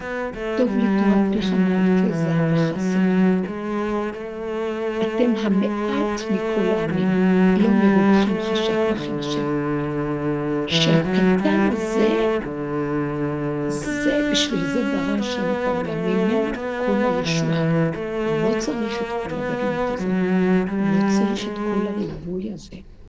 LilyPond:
\new Staff \with { instrumentName = "cello" } { \time 4/4 \tempo 4 = 87 b8 a8 g4 fis4 e4 | fis4 gis4 a2 | gis4 a4 fis4 g4 | a4 d2~ d8 e8 |
fis8 g8 a4 d2 | d'4 cis'4 b4 a4 | b4 e4 a4 ais4 | b4 fis4 g4 gis4 | }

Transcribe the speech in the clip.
טוב לי תורת פיך מאלפי זהב וכסף. אתם המעט מכל העמים, לא מרובכם חשק בכם השם. שהקטן הזה, זה, בשביל זה ברא השם את העולם, ממנו כל הישועה. הוא לא צריך את כל הגדלות הזאת, הוא לא צריך את כל הריבוי הזה.